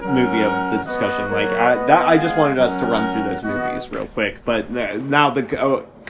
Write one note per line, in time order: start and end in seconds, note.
0.00 0.85 F#3
0.00 0.87 C#4
0.00 0.85 A#4
0.00 0.85 F#5
0.85 1.28 B3
0.85 2.13 F#4
0.85 1.27 D#5
1.28 1.70 F#3
1.28 1.70 A#3
1.28 1.72 C#5
1.71 2.14 B3
1.71 2.55 B3
1.71 2.13 D#5
2.13 2.57 G#3
2.13 2.55 G#4
2.13 2.55 F5
2.55 3.42 F#3
2.55 3.40 C#4
2.55 3.42 A#4
2.55 3.42 F#5
3.42 3.86 B2
3.42 3.87 B3
3.42 3.84 F#4
3.42 3.84 D#5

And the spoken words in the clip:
movie of the discussion. Like I, that, I just wanted us to run through those movies real quick, but now the